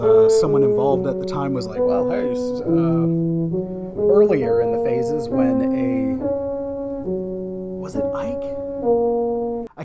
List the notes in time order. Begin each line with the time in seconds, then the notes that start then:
0.01 A3
0.45 G#3
0.89 F#3
1.75 B3
2.66 E3
3.51 F#3
3.96 G#3
4.41 A#3
5.31 C4
6.20 C#4
7.05 F#3
7.94 C#4
8.82 A#3